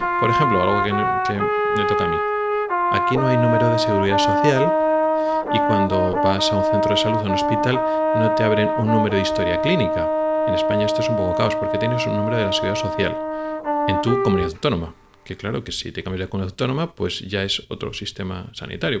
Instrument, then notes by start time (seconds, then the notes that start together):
trombone
0.00 F4
0.90 F#4
1.39 G#4
2.69 F4
3.17 D#4
4.10 D4
4.54 D#4
5.45 D4
5.89 D#4
6.14 D4
6.36 D#4
7.26 D4
7.73 D#4
8.85 D4
9.09 D#4
13.64 D4
14.06 G4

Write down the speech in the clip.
Por ejemplo, algo que, que me toca a mí. Aquí no hay número de seguridad social, y cuando vas a un centro de salud o a un hospital no te abren un número de historia clínica. En España esto es un poco caos porque tienes un número de la seguridad social en tu comunidad autónoma. Que claro que si te cambias de comunidad autónoma, pues ya es otro sistema sanitario,